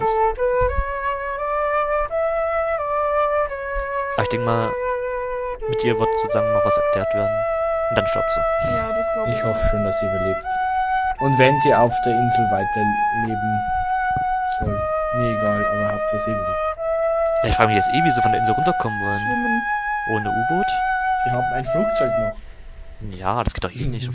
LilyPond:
\new Staff \with { instrumentName = "flute" } { \time 4/4 \tempo 4 = 86 a'8 b'8 cis''4 d''4 e''4 | d''4 cis''4 b'2 | a'4 d''4 e''2~ | e''2. fis''4 |
a''4 fis''4 gis''4 fis''4~ | fis''4 dis''2. | e''4 fis''2 gis''4~ | gis''4 fis''2 e''4 | }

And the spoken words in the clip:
ist. Aber ich denke mal, mit ihr wird sozusagen noch was erklärt werden. Und dann stirbt sie. Ja, das glaube ich. Ich hoffe schon, dass sie überlebt. Und wenn sie auf der Insel weiterleben soll, mir egal, aber Hauptsache sie überlebt. Ja, ich frage mich jetzt eh, wie sie von der Insel runterkommen wollen. Schwimmen. Ohne U-Boot? Sie haben ein Flugzeug noch. Ja, das geht doch eh nicht.